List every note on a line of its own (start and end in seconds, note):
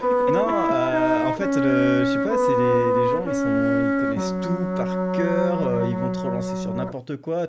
0.00 0.45 B3
0.45 0.91 E4
0.91 1.38 D#4
1.39 2.28 C#4
2.28 3.20 B3
3.25 4.15 C#4
4.15 6.92 F#3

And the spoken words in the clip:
Non, euh, en fait, le, je sais pas, c'est les, les gens, ils sont, ils connaissent tout par cœur, euh, ils vont te relancer sur n'importe quoi.